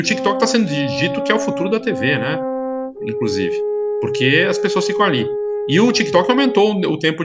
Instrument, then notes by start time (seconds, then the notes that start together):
horn
0.00 C4
0.59 C#4
1.78 C4
2.95 G#4